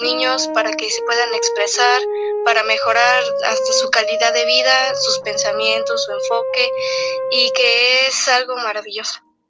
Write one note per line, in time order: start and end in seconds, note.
0.01 0.88 D#4
0.89 1.73 A#4
1.73 2.60 G#4
2.62 3.47 C#5
3.47 3.91 C5
3.92 4.79 D#5
4.79 5.00 C#5
5.00 5.21 C5
5.23 6.08 C#5
6.08 7.81 C5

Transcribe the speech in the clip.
niños, para que se puedan expresar, para mejorar hasta su calidad de vida, sus pensamientos, su enfoque y que es algo maravilloso.